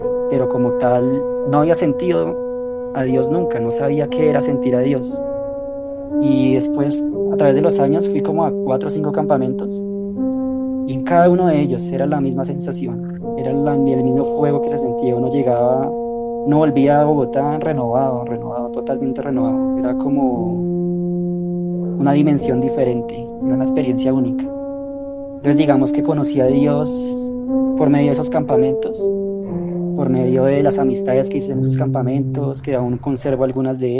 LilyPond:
\new Staff \with { instrumentName = "tuba" } { \time 4/4 \tempo 4 = 59 b2. ais4 | b4 cis'4 d'4 g4~ | g2 c'4 f4~ | f4 ais2.~ |
ais2. c'4 | f2 ais4 c'4 | cis'4 d'4 b4 c'8 b8 | a8 g8 f4 g4 c4 | }